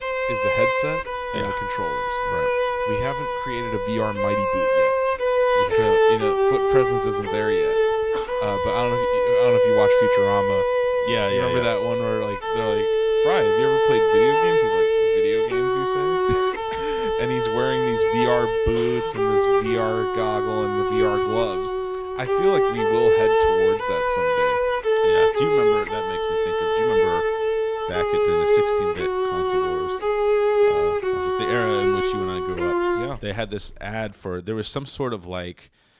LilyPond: \new Staff \with { instrumentName = "violin" } { \time 4/4 \tempo 4 = 58 c''4 b'2. | c''4 b'8 a'8 g'4 a'4 | b'1 | a'2. fis'4 |
a'2~ a'8 g'8 fis'4~ | fis'4. g'8 a'4 b'4 | a'8 gis'8 a'2 gis'4 | fis'4 gis'4 fis'4. f'8 | }